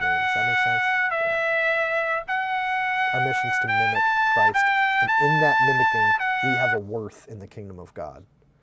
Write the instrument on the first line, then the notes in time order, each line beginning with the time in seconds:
trumpet
0.00 F#5
1.10 E5
2.27 F#5
3.68 G5
3.95 A5
4.53 G5
5.07 A5
6.19 F#5